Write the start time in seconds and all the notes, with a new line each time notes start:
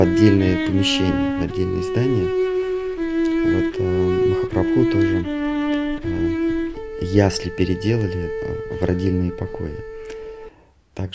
0.00 E4
0.37 D#4
0.71 C#4
1.49 F#4
2.97 E4
3.73 F#4
4.51 E4
5.24 D4
6.03 E4
6.74 A4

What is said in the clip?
отдельное помещение, в отдельное здание– вот Махапрабху тоже ясли переделали э, в родильные покои. Так